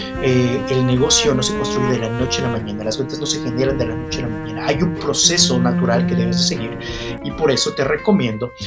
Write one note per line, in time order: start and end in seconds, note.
0.00 0.97 C4
0.97 1.29 A#3
1.30 1.94 G#3
1.94 2.60 A#3
2.61 5.21 D#3
5.24 6.53 F3
6.53 7.18 A#2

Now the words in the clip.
Eh, el negocio no se construye de la noche a la mañana, las ventas no se generan de la noche a la mañana. Hay un proceso natural que debes de seguir y por eso te recomiendo